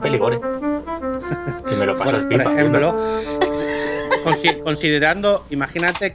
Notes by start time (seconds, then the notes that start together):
0.00 A3
0.19 A#3
0.41 C4
0.60 D4
0.86 E4
1.00 C4
1.21 F4
1.63 C4
2.02 C#4
2.43 D4
2.86 A3
3.23 D3